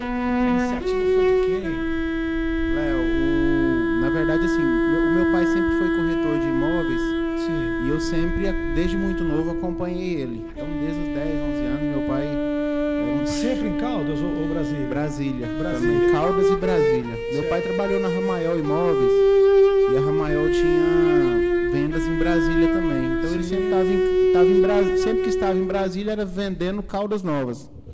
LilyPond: \new Staff \with { instrumentName = "viola" } { \time 4/4 \tempo 4 = 74 b4 fis'4 e'2~ | e'1~ | e'1~ | e'4 d'2.~ |
d'2. dis'8 f'8 | g'8 a'8 ais'2 g'4~ | g'4 f'2 e'4~ | e'4 fis'2. | }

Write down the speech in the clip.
A iniciativa foi de quem? Léo, o... na verdade, assim, meu- o meu pai sempre foi corretor de imóveis Sim. e eu sempre, desde muito novo, acompanhei ele. Então, desde os 10, 11 anos, meu pai era um Sempre em Caldas ou, Brasília? Brasília, Brasília. também. Caldas e Brasília. Meu Certo. pai trabalhou na Ramaiol Imóveis e a Ramaiol tinha vendas em Brasília também. Então ele Sim. sempre estava em, tava em Bra- sempre que estava em Brasília era vendendo Caldas novas,